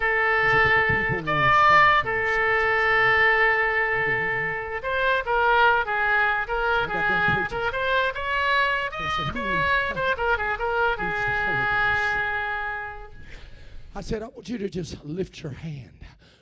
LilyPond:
\new Staff \with { instrumentName = "oboe" } { \time 4/4 \tempo 4 = 146 a'2. d''4~ | d''4 a'2.~ | a'2.~ a'8. c''16~ | c''8. ais'4. gis'4. ais'16~ |
ais'8. gis'4. ais'8 c''4 cis''16~ | cis''4.~ cis''16 dis''4 cis''4~ cis''16~ | cis''16 c''8 ais'8 gis'8 ais'4 gis'4~ gis'16~ | gis'1 | }